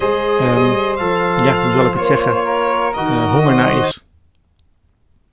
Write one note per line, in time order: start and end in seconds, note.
0.00 0.49 G#3
0.00 0.98 G#4
0.00 2.43 C5
0.00 0.96 D#5
0.54 1.00 G3
0.96 1.98 F3
0.96 1.94 A4
0.96 1.94 F5
1.94 2.96 A#3
1.94 2.93 F4
1.94 2.93 C#5
2.43 3.41 A#4
2.93 3.91 D#3
2.93 3.91 F#4
2.93 3.91 D#5
3.44 3.91 C5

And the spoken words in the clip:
um, ja, hoe zal ik het zeggen, honger naar is.